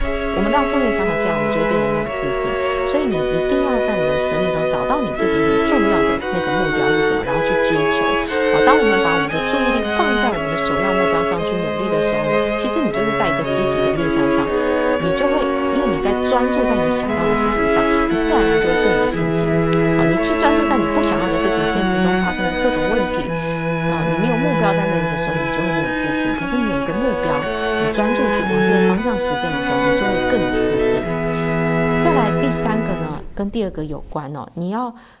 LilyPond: <<
  \new Staff \with { instrumentName = "violin" } { \time 4/4 \tempo 4 = 58 e''2. dis''4~ | dis''4 e''4 fis''4 gis''4 | fis''4 gis''8 fis''8 e''4 dis''4~ | dis''8 e''8 dis''8 cis''2 dis''8~ |
dis''8 e''4 fis''4 e''4.~ | e''8 fis''2 gis''4.~ | gis''2~ gis''8 fis''8 gis''4 | fis''4.~ fis''16 e''2~ e''16 | }
  \new Staff \with { instrumentName = "violin" } { \time 4/4 cis''4 b'4 cis''4 b'4~ | b'4 a'8 gis'8 fis'4 b'8 cis''8 | c''8 cis''8 dis''4 cis''4 c''4~ | c''8 cis''4 gis'4 fis'4.~ |
fis'8 gis'4 a'4 gis'4 cis''8~ | cis''4. b'2~ b'8~ | b'4. cis''4. b'8 a'8 | b'4. a'8 gis'2 | }
  \new Staff \with { instrumentName = "viola" } { \time 4/4 gis'2 fis'2~ | fis'4 e'4 b'8 a'8 gis'4 | a'4 gis'2.~ | gis'4 fis'8 e'8 dis'8 cis'4 b8~ |
b4 e'4 dis'8 e'4.~ | e'4. dis'4 e'4.~ | e'1~ | e'8 cis'8 dis'4 b2 | }
  \new Staff \with { instrumentName = "cello" } { \time 4/4 cis'4 gis4 ais4 b4~ | b4 cis'4 dis'4 e'4 | dis'8 cis'8 c'8 gis8 cis'4 gis4~ | gis8 cis4 cis'8 b8 ais4 b8~ |
b8 gis8 cis'8 a8 b8 e4 a8 | gis8 a8 fis8 b4 e4.~ | e8 e'8 dis'8 cis'8 b8 a8 gis8 fis8 | b4 b,4 e2 | }
>>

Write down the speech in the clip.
我们让负面想法进来，我们就会变得没有自信。所以你一定要在你的生命中找到你自己很重要的那个目标是什么，然后去追求。好，当我们把我们的注意力放在我们的首要目标上去努力的时候呢，其实你就是在一个积极的面向上，你就会因为你在专注在你想要的事情上，你自然而然就会更有信心。好，你去专注在你不想要的事情，现实中发生的各种问题。呃，你没有目标在那里的时候，你就会没有自信。可是你有一个目标，很专注去往这个方向实践的时候，你就会更有自信。再来第三个呢，跟第二个有关哦，你要